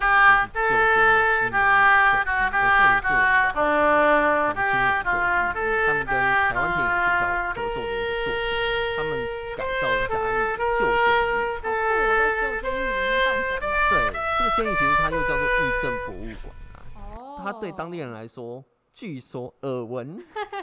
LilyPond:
\new Staff \with { instrumentName = "oboe" } { \time 4/4 \tempo 4 = 119 g'4 a'2 g'4~ | g'8 fis'8 g'4 fis'4 d'4~ | d'4 g'4 f'4 a'4 | g'4 f'2 ais'4~ |
ais'2. c''4 | a'4 ais'2 a'4~ | a'4 c''2 d''4 | e''4 d''4 b'2 | }